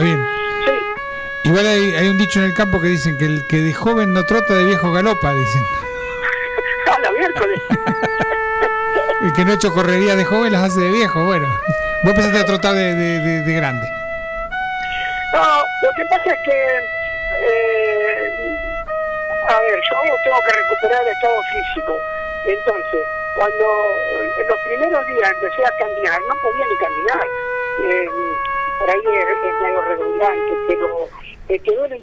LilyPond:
\new Staff \with { instrumentName = "trumpet" } { \time 4/4 \tempo 4 = 62 gis'4 cis''2. | d''4 cis''4 b'2 | a'2 b'4 cis''4 | dis''4 e''2 fis''4~ |
fis''8 e''2. dis''8~ | dis''8 e''4 fis''4 dis''4.~ | dis''2. cis''4 | b'4 cis''4 a'4 gis'4 | }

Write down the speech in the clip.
bien. Sí, Igual hay, hay un dicho en el campo que dicen que el que de joven no trota, de viejo galopa, dicen. a la miércoles. El que no ha hecho correría de joven las hace de viejo. Bueno, vos empezaste a trotar de, de- de- de grande. No, lo que pasa es que, eh, a ver, yo tengo que recuperar el estado físico. Entonces, cuando en los primeros días empecé a caminar, no podía ni caminar. Eh, por ahí es, medio redundante, pero me quedó en